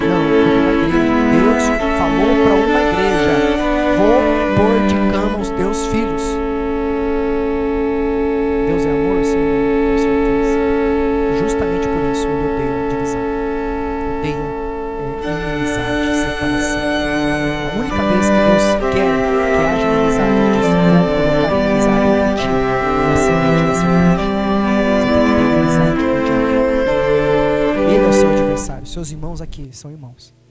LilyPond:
<<
  \new Staff \with { instrumentName = "violin" } { \time 4/4 \tempo 4 = 67 a'4 e''2 fis''4~ | fis''4 e''2.~ | e''1~ | e''1~ |
e''4 fis''2. | d''4 e''2 d''4~ | d''4 e''2 d''4~ | d''4 c''2 b'4 | }
  \new Staff \with { instrumentName = "violin" } { \time 4/4 e'2 a'2 | b'2 a'2~ | a'1~ | a'1~ |
a'1 | b'4 g'4 a'2 | g'2.~ g'8. f'16 | e'2 a'4 g'4 | }
  \new Staff \with { instrumentName = "viola" } { \time 4/4 cis'4 b4 cis'4 d'4~ | d'2 cis'2~ | cis'1~ | cis'1~ |
cis'4 d'2.~ | d'4 c'2. | b4 c'2~ c'8 b8~ | b4 c'4 d'2 | }
  \new Staff \with { instrumentName = "cello" } { \time 4/4 a4 gis4 a4 d'8 cis'8 | b8 a8 g4 a2~ | a1~ | a1~ |
a4 d'2 d4 | g4 c'8 ais8 a8 g8 f8 d8 | g4 c8 d8 e8 f8 g4 | gis8 e8 a4 d4 g4 | }
>>